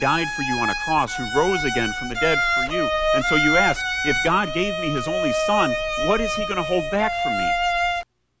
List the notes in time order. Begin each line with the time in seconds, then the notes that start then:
0.00 G#5
1.07 F#5
2.14 F5
2.70 D#5
3.21 F5
3.75 F#5
4.30 D#5
6.98 F5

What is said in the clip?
died for you on a cross, who rose again from the dead for you. And so you ask, if God gave me His only Son, what is He going to hold back from me?